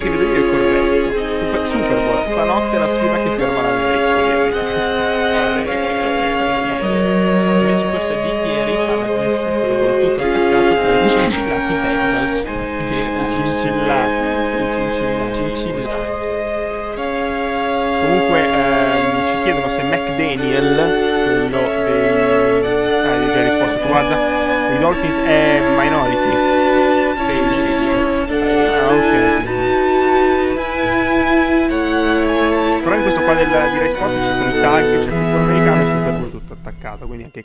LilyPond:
<<
  \new Staff \with { instrumentName = "violin" } { \time 4/4 \tempo 4 = 53 cis''4 dis''2 f''4 | fis''4 f''4 dis''2~ | dis''4 f''4 g''4 gis''4~ | gis''2 dis''4 f''4~ |
f''2 fis''4 e''4 | fis''4 gis''4 a''2~ | a''4 fis''8 gis''8 a''4 gis''4 | fis''8 gis''16 a''16 gis''4 fis''4 e''4 | }
  \new Staff \with { instrumentName = "violin" } { \time 4/4 gis'4. ais'8 c''4 cis''4 | dis''4 cis''2. | c''4 gis'4 ais'4 c''4~ | c''2. cis''4~ |
cis''2 a'4 cis''4 | d''2 cis''4 b'4 | cis''4 a'4 b'2 | cis''4 b'4. a'8 gis'4 | }
  \new Staff \with { instrumentName = "viola" } { \time 4/4 f'4 dis'4 gis'2~ | gis'2 ais'4 gis'4~ | gis'8 fis'8 f'8 dis'8 cis'4 dis'4~ | dis'2 gis'2~ |
gis'2 fis'4 a'4~ | a'4 d'4 e'4 fis'4 | e'4 d'8 e'8 fis'4 e'4~ | e'2 dis'4 b4 | }
  \new Staff \with { instrumentName = "cello" } { \time 4/4 cis'4 c'4 gis4 cis'4 | c'4 cis'4 fis4 gis4~ | gis4 cis'8 c'8 ais4 gis4~ | gis2. cis'4~ |
cis'2 d'4 cis'4 | d'4 b4 cis'4 d'4 | cis'4 d'4 dis'4 e'4 | a4 b4 b,4 e4 | }
>>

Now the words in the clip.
che vedo io è corretto. Super, Super Bowl, stanotte è la sfida che ferma l'America, ovviamente. Eh, perché questo, eh, invece questo è di ieri, parla di un Super Bowl tutto attaccato tra i cincillati Bengals e i I Rams. cincillà. I cincillà. Los Cincilla. Angeles 3. Comunque ehm, ci chiedono se McDaniel, quello dei... mm, Ah, hai già risposto tu? Azza. Dei Dolphins è minority. Sì, Sì, sì, è, sì. è biracial. Ah, ok. Sì, sì. Sì, sì, sì. Però in questo qua del, di Rai Sport ci sono i tag, cioè football americano e Super Bowl tutto attaccato. Quindi anche